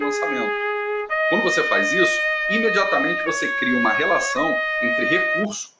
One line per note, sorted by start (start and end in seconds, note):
0.00 1.09 G#4
1.09 3.26 D#5
3.26 4.35 C#5
4.35 5.44 D#5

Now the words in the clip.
lançamento. Quando você faz isso, imediatamente você cria uma relação entre recurso